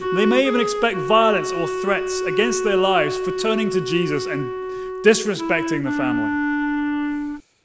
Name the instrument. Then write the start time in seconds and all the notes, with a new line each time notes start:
clarinet
0.00 F#4
0.42 G#4
0.91 F#4
5.36 E4
5.82 D4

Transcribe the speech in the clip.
They may even expect violence or threats against their lives for turning to Jesus and disrespecting the family.